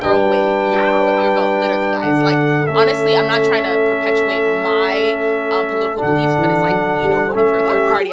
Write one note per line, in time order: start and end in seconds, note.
0.00 2.03 G3
0.00 2.67 D4
0.00 2.01 B4
0.00 2.00 G5
2.00 2.67 D3
2.00 7.68 A4
2.00 2.66 F#5
2.66 6.01 A3
2.66 5.96 C#4
2.66 6.00 E5
5.96 7.30 D4
5.96 7.34 F#5
6.02 6.36 D3
6.37 6.68 E3
6.68 7.02 F#3
7.03 7.35 G3
7.33 7.99 A3
7.33 7.99 C#4
7.33 7.99 E5
7.68 7.99 G4